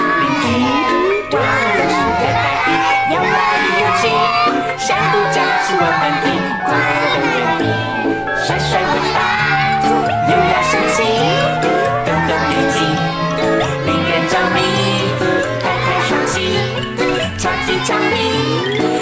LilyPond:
\new Staff \with { instrumentName = "flute" } { \time 4/4 \tempo 4 = 114 dis''2. f''4~ | f''4 g''4 gis''4 f''4~ | f''4 g''2. | gis''4 g''2.~ |
g''4 gis''4 g''4 f''4 | dis''4 f''2 g''4~ | g''4 dis''4 c''2~ | c''1 | }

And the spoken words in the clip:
邻居。我们是热带鱼，游来游去，珊瑚礁是我们的快乐的园地。甩甩尾巴，优雅神奇，抖抖眼睛，令人着迷。拍拍双膝，超级俏皮。